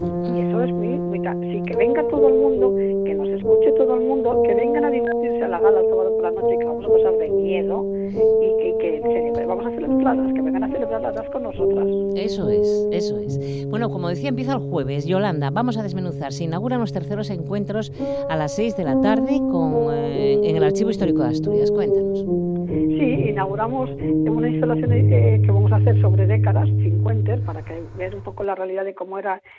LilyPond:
\new Staff \with { instrumentName = "tuba" } { \time 4/4 \tempo 4 = 70 f2 ais8 a8 g4 | a4 ais4. a4 ais8 | a8 g4 a4 ais4 c'8~ | c'8 cis'4 g4 gis4 cis8~ |
cis1~ | cis4 cis'4 c'4 ais8 gis8 | g8 dis8 gis8 g8 f8 dis8 cis4 | dis4 gis,2. | }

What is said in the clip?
Mm. Y eso es muy, muy... Sí, que venga todo el mundo, que nos escuche todo el mundo, que vengan a divertirse a la gala el sábado por la noche, que vamos a pasar de miedo y que, y que celebre- vamos a celebrarlas, que vengan a celebrarlas con nosotras. Eso es, eso es. Bueno, como decía, empieza el jueves. Yolanda, vamos a desmenuzar. Se inauguran los terceros encuentros a las 6 de la tarde con, eh, en el Archivo Histórico de Asturias. Cuéntanos. Sí, inauguramos una instalación eh, que vamos a hacer sobre décadas, 50, para que ver un poco la realidad de cómo era